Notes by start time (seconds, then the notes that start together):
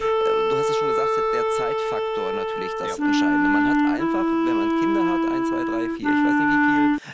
0.00 A4
2.98 D4
3.97 E4
6.02 D4